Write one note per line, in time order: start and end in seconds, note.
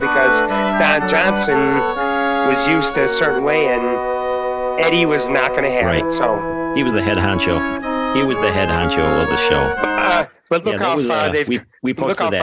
0.00 0.23 B3
0.00 1.48 D4
0.00 0.48 F#4
0.00 0.48 B4
0.25 0.48 A3
0.48 0.96 G3
0.48 0.73 B4
0.48 0.97 E5
0.73 0.97 G4
0.98 1.22 F#3
0.98 1.21 A4
0.98 1.95 F#5
1.21 1.47 G3
1.21 1.45 B4
1.47 1.71 A3
1.47 1.94 A4
1.47 3.42 C#5
1.71 1.95 B3
1.94 2.92 C#4
1.94 2.91 G#4
1.94 2.92 F5
2.92 3.41 A#3
2.92 5.86 F#4
2.92 3.40 F#5
3.41 5.85 B3
3.41 7.30 B4
3.41 5.85 D#5
5.85 6.84 E3
5.85 7.80 E4
5.85 8.78 G#5
6.84 7.33 E4
7.30 7.81 C#4
7.30 7.79 C#5
7.80 8.28 C4
7.80 8.29 D#4
7.80 8.28 D#5
8.28 8.76 G#3
8.28 9.27 G#4
8.28 8.52 C#5
8.54 8.79 C5
8.78 9.01 C#4
8.78 9.75 C#5
8.78 9.27 F5
9.01 9.25 C4
9.25 9.74 A#3
9.25 9.75 A#4
9.25 10.23 F#5
9.75 10.23 G#3
9.75 10.23 D#4
9.75 10.23 C5